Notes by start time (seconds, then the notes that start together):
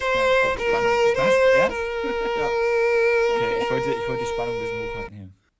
0.00 C5
0.58 A#4
1.14 C5
1.69 A#4